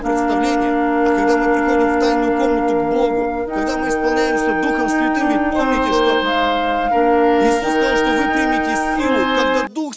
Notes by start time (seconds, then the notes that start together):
0.00 A#3 D4 A#4 F5
3.46 D#4 G5
3.84 D#3
4.87 D#4
5.18 D4
5.54 C4 C5
5.89 A#3
6.21 G#3 F5
6.90 A#3 D4 A#4
7.61 D#3 D#4 G5
8.27 D#4
8.98 C4 C5 G#5